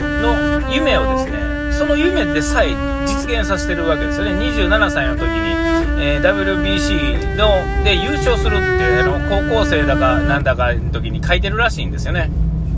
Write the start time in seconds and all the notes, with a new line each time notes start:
0.00 D4
0.61 C4
1.29 D4
2.59 C#4
3.23 D4
5.17 E4
5.83 D4
7.16 G4
8.46 F#4
9.10 D4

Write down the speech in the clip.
の夢をですね、その夢でさえ実現させてるわけですよね。27歳の時に、えー、WBC の、で優勝するって、あの、高校生だかなんだかの時に書いてるらしいんですよね。